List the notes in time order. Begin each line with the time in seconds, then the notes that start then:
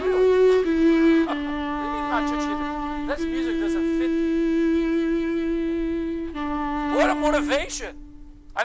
0.00 F#4
0.64 E4
1.27 D4
3.17 E4
6.33 D4